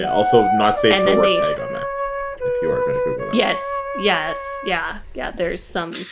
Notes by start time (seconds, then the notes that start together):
0.00 F#5
0.76 D5
1.56 C#5
2.39 B4
3.17 C#5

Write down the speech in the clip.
yeah, also not safe And for then work they- tag on that. If you are going to Google that. yes, yes, yeah, yeah. There's some.